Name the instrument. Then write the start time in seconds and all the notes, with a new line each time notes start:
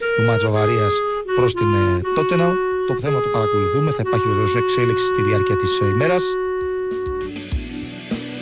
clarinet
0.00 A#4
0.52 G#4
1.25 F#4
1.53 F4
2.00 F#4
3.02 G#4
4.02 F#4